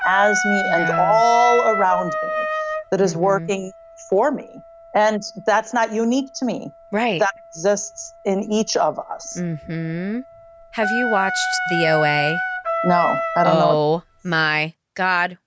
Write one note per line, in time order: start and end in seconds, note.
0.00 0.92 F#5
0.92 1.85 E5
1.88 2.82 D#5
2.82 10.79 E5
10.81 12.64 F#5
12.64 13.58 E5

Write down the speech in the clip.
as me and all around me that is Mhm. working for me. And that's not unique to me. right. That exists in each of us. mm-hmm. Have you watched the OA? No, I don't know. Oh my God.